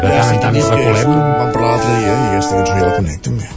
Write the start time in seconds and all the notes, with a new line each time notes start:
0.00 B3 D4 B4 G5
0.26 F#5
0.51 C#4 E4 A4 E5
1.02 D4 F#5
1.50 C#4 E4 A5
1.77 G5
2.01 D4 F#5
2.49 A#3 A#4 F5
2.77 A3 C5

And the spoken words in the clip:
De Ja tant en tant és, recolem... en Vam parlar l'altre dia i aquesta cançó ja la conec també.